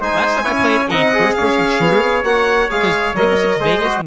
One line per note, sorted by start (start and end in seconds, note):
0.00 0.45 G#3
0.00 0.42 D#4
0.00 0.43 C5
0.00 0.89 G#5
0.42 0.90 C#4
0.42 0.87 E4
0.42 0.88 C#5
0.89 1.36 C4
0.89 1.13 D#4
0.89 1.34 D#5
0.89 1.33 F#5
1.13 2.24 G#4
1.33 1.79 C#4
1.33 3.60 C#5
1.33 2.23 F5
1.79 2.23 B3
2.23 2.68 A#3
2.23 2.69 F#4
2.23 2.69 F#5
2.69 3.13 G#3
2.69 3.14 G#4
2.69 3.15 F5
3.13 3.58 F#3
3.13 3.60 A#4
3.13 4.01 D#5
3.59 4.01 G#3
3.59 3.83 G#4
3.59 4.01 C5
3.83 4.01 F#4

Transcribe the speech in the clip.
last time I played a first person shooter, because Rainbow Six Vegas when